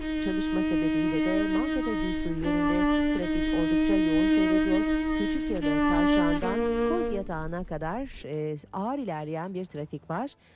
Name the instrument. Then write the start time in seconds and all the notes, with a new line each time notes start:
viola
0.00 D#4
2.44 D4
3.21 D#4
5.61 D4
6.41 A#3